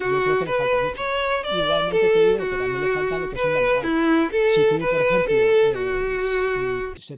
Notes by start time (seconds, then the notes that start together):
0.00 F#4
0.46 B4
0.96 C#5
1.43 D5
1.91 A4
2.38 F#4
3.35 B4
3.83 E4
4.31 A4
4.80 B4
5.26 A4
5.74 F#4